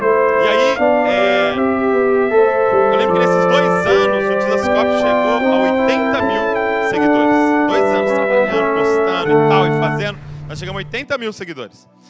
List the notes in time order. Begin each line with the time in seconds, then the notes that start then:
0.00 A3 E4 C5
0.75 B3 D4 D5 F5
1.16 G4
1.54 C4 G4 E5
1.92 B3
2.30 A3 A4 C5
2.71 G3
3.08 F3 D5
3.85 G3 G4 B4
4.25 C5
4.62 B3 D5 G5
5.02 F4
5.39 C4 D#4 C5
5.77 E4
5.96 A#4
6.18 C#4 A4 A5
6.54 G5
6.91 D4 F#5
7.70 G3 B4 E5
8.08 C#4
8.29 B3
8.48 A3 C#4 A4
9.24 D3 A3 F#5